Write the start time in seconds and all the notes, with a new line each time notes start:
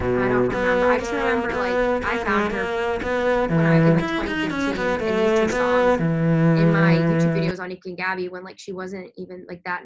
0.00 B2
0.53 B3
0.99 A#3
1.52 B3
2.02 A#3
2.26 G#3
2.50 A#3
3.02 B3
3.49 E3
4.00 E4
4.26 D#4
4.50 C#4
4.76 B3
4.99 A3
5.51 B3
5.99 E3